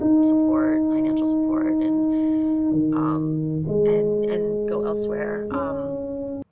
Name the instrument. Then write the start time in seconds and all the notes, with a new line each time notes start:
tuba
0.00 D#4
2.71 D#3
3.68 G#3
5.50 C#4